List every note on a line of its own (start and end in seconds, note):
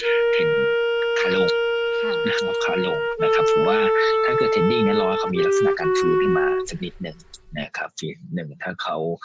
0.00 3.17 A#4
3.17 5.31 A4
5.33 5.76 G4
5.79 6.65 F#4